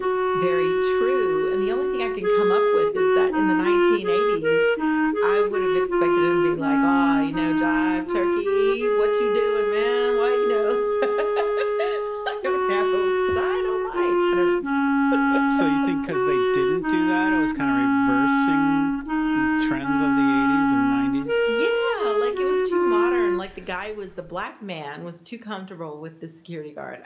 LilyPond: \new Staff \with { instrumentName = "clarinet" } { \time 4/4 \tempo 4 = 82 fis'2. gis'4 | fis'8 dis'8 f'8 gis'8 ais'8 dis'8 gis'8 fis'8 | f'4 cis'4 dis'4 f'8 g'8 | gis'1~ |
gis'4 fis'2 f'4 | cis'2 fis'4 dis'4 | cis'2 dis'4 cis'4~ | cis'4 ais'4 gis'8 fis'8 f'4 | }